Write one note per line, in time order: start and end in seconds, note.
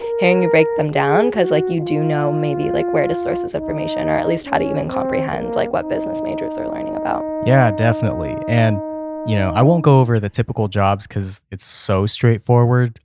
0.00 0.88 A#4
0.91 1.33 G#4
1.33 1.76 F#4
1.76 3.53 F4
3.53 4.41 D#4
4.44 4.85 C#4
4.85 5.29 C4
5.29 5.72 A#3
5.72 10.13 D#4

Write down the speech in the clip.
hearing you break them down because like you do know maybe like where to source this information or at least how to even comprehend like what business majors are learning about. Yeah, definitely. And you know, I won't go over the typical jobs because it's so straightforward.